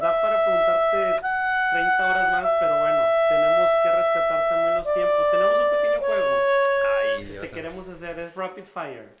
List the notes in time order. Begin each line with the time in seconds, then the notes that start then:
0.00 E5
1.21 F#5
2.42 E5
4.84 D5
6.01 C#5